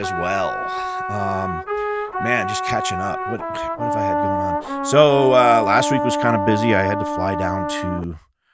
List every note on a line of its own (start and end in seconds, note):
0.02 1.66 F#4
1.66 2.09 G#4
2.12 3.39 F#4
3.39 3.78 E4
3.78 4.63 D4
4.67 5.07 C#4
5.07 8.02 D4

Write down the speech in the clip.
as well. Um, man, just catching up. What what have I had going on? So uh, last week was kind of busy. I had to fly down to